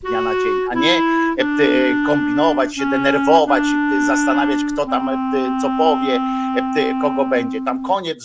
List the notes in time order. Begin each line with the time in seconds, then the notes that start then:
0.02 F#4
0.71 E4
1.36 D4
2.74 C#4
3.44 D4
4.84 C4